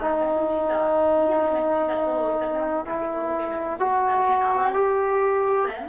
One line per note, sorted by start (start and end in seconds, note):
0.00 2.85 D#4
2.85 3.79 E4
3.79 4.73 F#4
4.73 5.68 G4